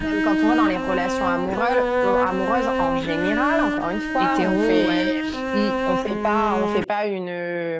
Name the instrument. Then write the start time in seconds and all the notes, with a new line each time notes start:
cello
0.00 D#4
0.72 C4
1.54 B3
2.28 C4
3.05 D4
3.81 D#4
5.32 C4
6.06 G#3